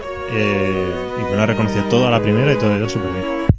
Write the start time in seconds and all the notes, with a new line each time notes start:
0.00 A#3 F#4 C#5
0.72 B3 D#5
1.08 B4
1.40 G3 D#4 A#4
2.09 G#3 G#4 B4
2.79 A#3 C#4 F#4 C#5
3.21 E4